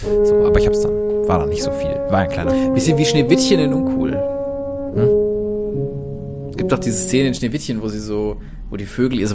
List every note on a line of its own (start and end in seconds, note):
0.03 1.60 G#3
1.60 2.42 C#4
2.43 2.84 C4
2.88 3.27 A#3
3.27 4.09 C4
4.10 4.92 C#4
4.94 5.73 G#3
5.73 6.55 C#3
6.57 7.37 F#3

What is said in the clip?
So, aber ich hab's dann, war dann nicht so viel, war ein kleiner Vogel. Bisschen wie Schneewittchen in Uncool. Hm? Es gibt doch diese Szene in Schneewittchen, wo sie so, wo die Vögel ihr so